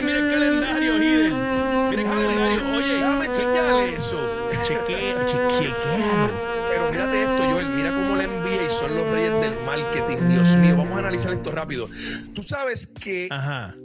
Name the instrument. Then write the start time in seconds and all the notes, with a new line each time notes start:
cello
0.00 D4
0.66 D#4
1.30 C4
1.94 G#3
2.59 C#4
3.24 B3
3.89 A#3
4.99 B3
5.66 A#3
5.98 G#3
6.29 A#3
6.94 C4
7.60 C#4
8.24 A#3
8.88 A3
9.52 A#3
10.19 F3
10.82 A#2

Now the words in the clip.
Mira el calendario, Hidel. Mira el Déjame- calendario. Oye, Déjame che- chequearle eso. cheque- che- chequéalo. Pero mírate esto, Joel. Mira cómo la NBA son los reyes del marketing. Dios mío, vamos a analizar esto rápido. Tú sabes que Ajá.